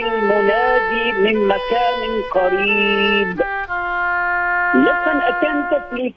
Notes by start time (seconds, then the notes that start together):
0.00 A4
1.33 B4
2.34 G4
2.68 A4
3.36 G4
3.67 F4